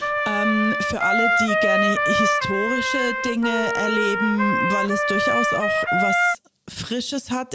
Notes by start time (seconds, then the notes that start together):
0.00 D5
0.99 F5
1.47 D#5
1.95 D5
2.41 C5
3.42 A#4
4.37 C5
4.88 D5
5.61 D#5
5.86 F5